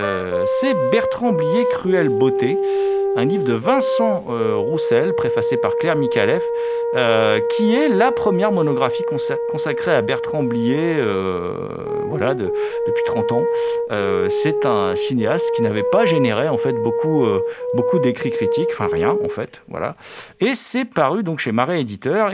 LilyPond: \new Staff \with { instrumentName = "horn" } { \time 4/4 \tempo 4 = 99 d''8 c''4. b'4 g'4~ | g'2 c''4 ais'4~ | ais'1~ | ais'1~ |
ais'2.~ ais'8 gis'8 | fis'8 gis'8 ais'2 gis'4~ | gis'4 ais'4 b'4 ais'4~ | ais'4 b'4 ais'4 gis'4 | }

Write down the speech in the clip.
c'est Bertrand Blier, Cruelle beauté un livre de Vincent euh, Roussel, préfacé par Claire Mikaleff, euh, qui est la première monographie consa- consacrée à Bertrand Blier euh, voilà, de- depuis 30 ans. Euh, c'est un cinéaste qui n'avait pas généré en fait, beaucoup, beaucoup d'écrits critiques, enfin rien en fait. Voilà. Et c'est paru donc, chez Marais Éditeur.